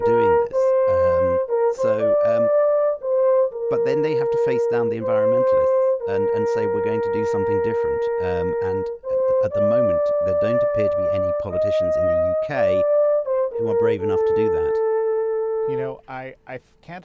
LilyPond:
\new Staff \with { instrumentName = "horn" } { \time 4/4 \tempo 4 = 120 ais'4 c''2 ais'8 c''8 | d''2 c''4 ais'4~ | ais'2 c''2 | ais'1~ |
ais'2 c''4 d''4~ | d''2. dis''4~ | dis''4 d''4. c''8 ais'4 | a'1 | }